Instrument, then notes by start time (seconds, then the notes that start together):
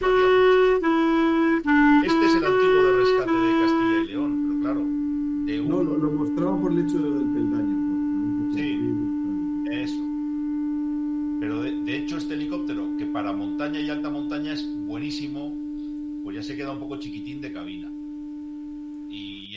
clarinet
0.01 F#4
0.80 E4
1.64 D4
2.05 E4
2.42 F#4
3.24 E4
4.06 D4